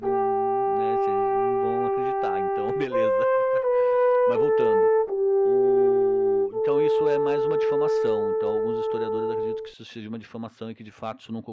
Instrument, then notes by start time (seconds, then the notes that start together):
horn
0.02 G4
2.90 C5
3.63 B4
4.34 A4
5.08 G4
6.52 A4